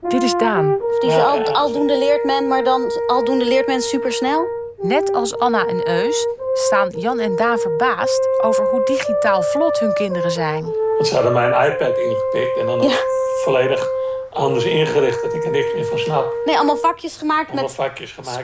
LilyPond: \new Staff \with { instrumentName = "horn" } { \time 4/4 \tempo 4 = 113 f'4 g'8 ais'4 a'8 ais'4~ | ais'1~ | ais'4 g'4 ais'2 | c''4 ais'2 c''4~ |
c''4 d''2 c''8 ais'8 | a'4 d''4 c''2~ | c''2. ais'4~ | ais'1 | }